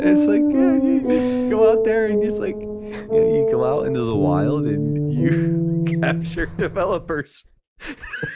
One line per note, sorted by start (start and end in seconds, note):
0.00 0.51 D4
0.51 1.03 C4
1.04 1.56 B3
1.56 2.07 A3
2.07 3.08 G#3
3.08 4.11 A3
4.13 5.16 D3
5.18 6.22 E3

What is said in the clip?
and it's like yeah, yeah, you just go out there and just like you know, you go out into the wild and you capture developers.